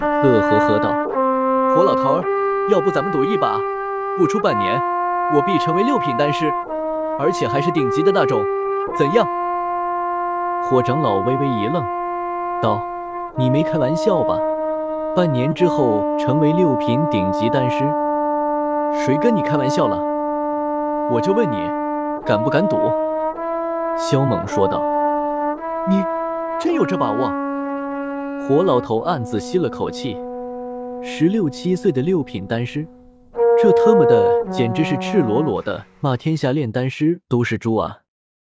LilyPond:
\new Staff \with { instrumentName = "trombone" } { \time 4/4 \tempo 4 = 54 d'4 c'4 g'2 | f'2 dis'8 f'8 g'4 | f'1 | dis'2 d'2~ |
d'1 | dis'4 e'4 d'4 e'4 | cis'2 b2~ | b2 ais4 fis4 | }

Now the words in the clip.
乐呵呵道：“火老头儿，要不咱们赌一把？”不出半年，我必成为六品丹师，而且还是顶级的那种，怎样？火长老微微一愣，道：“你没开玩笑吧？半年之后成为六品顶级丹师？谁跟你开玩笑了？我就问你，敢不敢赌？”萧猛说道：“你真有这把握？”火老头暗自吸了口气，十六七岁的六品丹师。这特么的简直是赤裸裸的骂天下炼丹师都是猪啊！